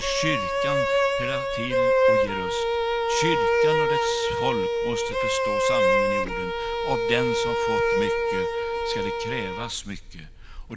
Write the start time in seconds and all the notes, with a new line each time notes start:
0.00 C#5
1.70 C5
2.26 A#4
5.12 C5
6.28 A#4